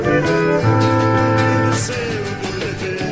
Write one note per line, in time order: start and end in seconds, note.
0.00 0.20 D3
0.00 0.20 F4
0.00 0.23 B4
0.00 0.21 D5
0.20 0.60 E3
0.20 0.42 E4
0.20 0.62 G#4
0.20 0.61 B4
0.43 0.63 D4
0.61 1.81 A2
0.61 1.83 C4
0.61 1.82 E4
0.61 1.83 A4